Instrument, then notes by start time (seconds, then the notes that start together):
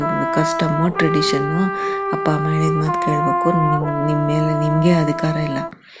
trombone
0.00 E4
0.95 G4
2.85 F4
3.83 E4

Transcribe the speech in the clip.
ಕಸ್ಟಮು ಟ್ರೆಡಿಷನ್ನು ಅಪ್ಪ, ಅಮ್ಮ ಹೇಳಿದ ಮಾತು ಕೇಳಬೇಕು. ನಿಮ್ಮ ನಿಮ್ಮ ಮೇಲೆ ನಿಮಗೆ ಅಧಿಕಾರ ಇಲ್ಲ.